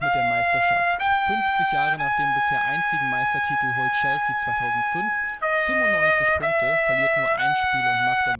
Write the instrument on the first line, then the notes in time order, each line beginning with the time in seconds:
trumpet
0.00 F5
0.99 G5
1.97 G#5
5.41 D#5
6.42 E5
7.37 F#5